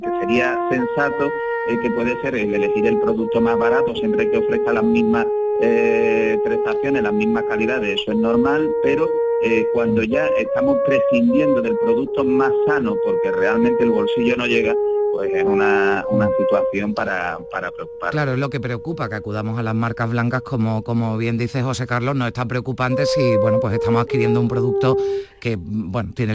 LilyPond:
\new Staff \with { instrumentName = "horn" } { \time 4/4 \tempo 4 = 76 f'4 ais'2 gis'4 | ais'4 gis'2.~ | gis'2~ gis'16 ais'4.~ ais'16~ | ais'8. c''8 cis''4 c''8 ais'8 gis'8.~ |
gis'16 ais'2 gis'4 g'8.~ | g'16 c''4 ais'2~ ais'8.~ | ais'1~ | ais'4 c''4 ais'8 gis'8 g'4 | }